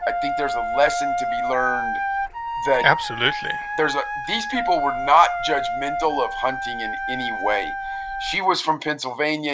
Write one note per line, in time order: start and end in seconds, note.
0.00 1.51 F5
1.51 2.27 G5
2.32 3.02 A#5
3.02 4.54 G#5
4.54 6.06 F5
6.08 8.35 G5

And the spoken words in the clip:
I think there's a lesson to be learned that absolutely there's a these people were not judgmental of hunting in any way she was from Pennsylvania.